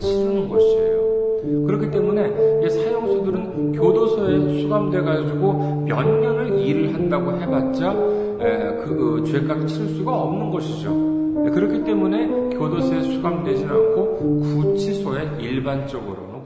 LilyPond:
\new Staff \with { instrumentName = "tuba" } { \time 4/4 \tempo 4 = 127 g4 a2 d4 | gis4 a4. g8 fis8 d8 | a4 d2.~ | d8. a4 g4 f4 c'16~ |
c'8. gis4 ais4 dis4~ dis16~ | dis2. dis'4 | d'4 dis'4 b4 c'4 | f8 g8 a4 d4 g4 | }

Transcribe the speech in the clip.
치르는 것이에요. 그렇기 때문에 이 사형수들은 교도소에 수감돼 가지고 몇 년을 일을 한다고 해봤자 에, 그 어, 죄값을 치를 수가 없는 것이죠. 예, 그렇기 때문에 교도소에 수감되지는 않고 구치소에 일반적으로는